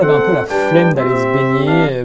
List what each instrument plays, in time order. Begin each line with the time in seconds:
0.00 tuba A3, trombone C4, horn A4, trumpet F#5
0.48 tuba G3, trombone D4, horn B4, trumpet G5
0.95 tuba C4, trombone C4, horn G4, trumpet E5
1.65 trombone D4, trumpet F5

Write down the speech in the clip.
avait un peu la flemme d'aller se baigner,